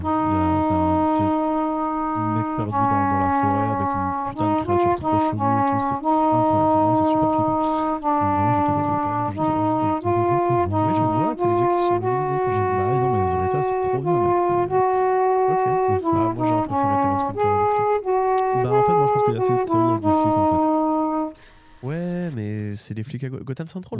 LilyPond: \new Staff \with { instrumentName = "saxophone" } { \time 4/4 \tempo 4 = 90 dis'1 | cis'2~ cis'8 dis'8 f'8 dis'8 | cis'4 dis'2. | d'2 dis'4 f'4 |
dis'4 f'4 fis'2~ | fis'4 f'4 fis'2 | e'8 dis'8 cis'4 gis'4 fis'4 | gis'4 fis'8 e'8 dis'2 | }